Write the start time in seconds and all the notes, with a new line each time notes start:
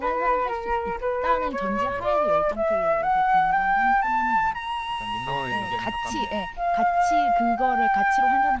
0.00 B4
0.48 A#4
1.00 B4
1.51 C#5
2.03 D5
2.56 E5
3.02 F#5
3.52 G5
4.02 A5
4.54 A#5
6.55 F5
7.56 G5